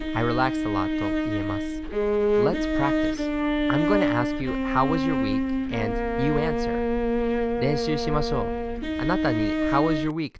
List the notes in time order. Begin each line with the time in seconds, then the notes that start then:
0.00 D#4
1.91 G#3
2.53 D#4
3.17 D4
4.44 C4
5.70 A#3
8.82 D#4